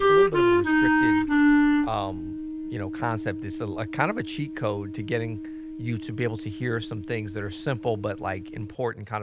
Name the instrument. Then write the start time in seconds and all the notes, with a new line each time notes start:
clarinet
0.00 G4
0.32 F4
0.62 D#4
1.27 D4
1.88 D#4